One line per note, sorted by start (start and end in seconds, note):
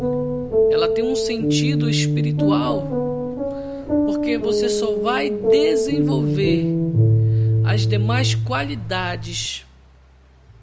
0.00 0.50 B3
0.51 1.39 A3
1.39 2.37 D3
2.37 2.63 D4
2.65 2.90 C#4
2.90 3.36 B3
3.36 3.87 C#4
3.89 4.39 D4
4.39 5.40 G#3
5.43 5.89 A3
5.89 6.39 D3
6.43 6.93 E3
6.93 8.45 A2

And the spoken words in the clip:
ela tem um sentido espiritual, porque você só vai desenvolver as demais qualidades